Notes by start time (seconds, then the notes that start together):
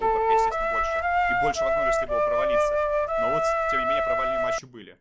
0.00 A4
0.50 E5
1.02 F5
1.54 E5
2.08 D5
3.07 E5